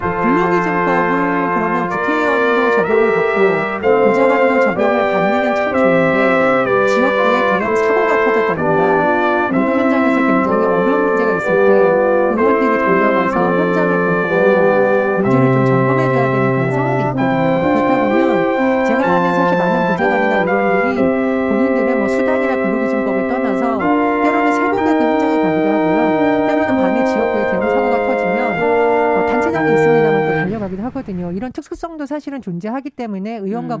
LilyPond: <<
  \new Staff \with { instrumentName = "trumpet" } { \time 4/4 \tempo 4 = 63 c''2 d''4 e''4 | f''4 g''4 e''4 d''4 | c''4 d''4 e''4 d''4~ | d''4 c''4 d''2 |
e''2 g''2 | a''4 g''8 f''8 e''2~ | e''4 f''4 g''2~ | g''4 f''2 g''4 | }
  \new Staff \with { instrumentName = "horn" } { \time 4/4 a'2 ais'2 | c''4 d''4 c''4 b'4 | a'4 g'8 f'8 e'4 a'4 | g'8 f'8 e'4 a'4 g'4~ |
g'2 c''2~ | c''4 b'4 c''2~ | c''4 ais'2. | c''2 ais'2 | }
  \new Staff \with { instrumentName = "trombone" } { \time 4/4 f'2. g'4 | c'4 g'2~ g'8 f'8 | e'4 d'4 c'2 | b4 c'2 b4 |
c'4. d'8 e'8 f'8 g'8 e'8 | f'8 e'8 d'8 g'2~ g'8~ | g'4 f'4 dis'2~ | dis'2 d'4 ais4 | }
  \new Staff \with { instrumentName = "tuba" } { \time 4/4 f2 ais4 a8 g8 | a4 b4 c'4 g4 | a4 b4 c'4 fis4 | g4 a8 g8 f4 g4 |
c2 c'8 d'8 e'8 c'8 | f4 g4 c'2~ | c'4 d'4 dis'4. d'8 | c'8 ais8 gis4 ais4 dis4 | }
>>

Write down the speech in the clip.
근로기준법을 그러면 국회의원도 적용을 받고 음. 보좌관도 적용을 받으면 참 좋은데 네. 지역구에 대형 사고가 터졌다던가 노동 현장에서 음. 굉장히 어려운 문제가 있을 때 의원들이 달려가서 현장을 보고 음. 문제를 좀 점검해 줘야 되는 그런 상황도 있거든요. 그렇죠. 그렇다 보면 제가 아는 사실 많은 보좌관이나 의원들이 본인들의 뭐 수당이나 근로기준법을 떠나서 때로는 새벽에 그 현장에 가기도 하고요. 음. 때로는 밤에 지역구에 대형 사고가 터지면 어, 단체장이 있습니다만 또 네. 달려가기도 하거든요. 이런 특수성도 사실은 존재하기 때문에 의원과 음.